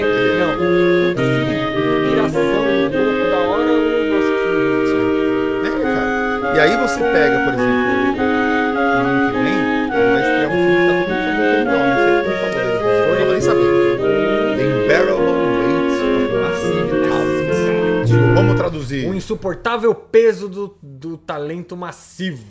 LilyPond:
<<
  \new Staff \with { instrumentName = "clarinet" } { \time 4/4 \tempo 4 = 103 c''4 cis''4 dis''2 | cis''4 c''4 ais'2~ | ais'2 fis''4 f''4 | fis''4 gis''4 fis''4 f''8 fis''8 |
gis''4 fis''4 gis''4 fis''4 | f''4 dis''2 cis''4 | dis''4 c''4 cis''2~ | cis''4 c''2 ais'4 | }
  \new Staff \with { instrumentName = "clarinet" } { \time 4/4 gis'2 ais'8 gis'8 g'4 | f'8 g'8 gis'2 g'4~ | g'2 gis'2 | ais'4 fis'4 gis'2~ |
gis'4 ais'8 c''8 cis''4. c''8 | cis''4. c''16 ais'16 c''4 gis'4 | ais'4 gis'8 fis'8 f'2 | ais'8 gis'8 fis'4 f'8 dis'8 d'4 | }
  \new Staff \with { instrumentName = "viola" } { \time 4/4 dis'4 f'4 dis'4 ais8 c'8 | cis'4 dis'2.~ | dis'2. cis'4~ | cis'4 b8 cis'8 dis'4 cis'4 |
dis'4 cis'8 dis'8 f'4 dis'4 | cis'8 f'8 ais'4 gis'8 fis'8 f'4 | dis'2 cis'4. c'8 | ais2 a4 f4 | }
  \new Staff \with { instrumentName = "tuba" } { \time 4/4 gis4 f4 c8 cis8 dis4 | ais4 c'8 cis'8 dis'2~ | dis'2 c'4 cis'4 | ais4 b4 c'4 cis'4 |
c'4 ais4 f4 fis8 gis8 | ais8 gis8 fis4 gis4 cis4 | g4 gis4 ais4. gis8 | fis8 f8 dis4 f4 ais,4 | }
>>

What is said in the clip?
é, beleza. Não. Puta filme piração, louco, da hora, ou nossa, que filme ruim demais, né? Meu Deus. É, cara. E aí você pega, por exemplo, no ano que vem, ele vai estrear um filme que tá todo mundo falando que é animal, né? Você que me falou dele, inclusive. Foi. Eu não tava nem sabendo. O... The Unbearable Weight of Massive, Massive Talent. Talent. Tipo, O- vamos traduzir. O insuportável peso do, do talento massivo.